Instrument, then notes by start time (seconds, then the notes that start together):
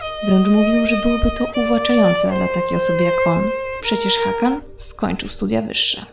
violin
0.00 D#5
1.53 D5
2.30 C5
3.83 A#4